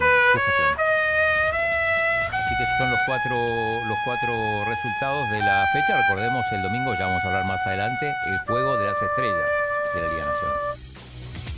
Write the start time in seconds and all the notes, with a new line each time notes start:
0.00 B4
0.36 C#5
0.77 D#5
1.51 E5
2.31 F#5
3.08 G#5
5.39 G5
6.16 F#5
8.47 D5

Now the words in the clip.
Cuscatlán. Así que esos son los cuatro, los cuatro resultados de la fecha. Recordemos el domingo, ya vamos a hablar más adelante, el juego de las estrellas de la Liga Nacional.